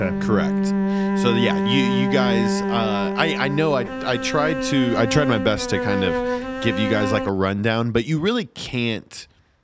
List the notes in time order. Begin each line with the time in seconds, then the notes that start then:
0.00 G3
3.87 C4
5.56 B3
6.42 C4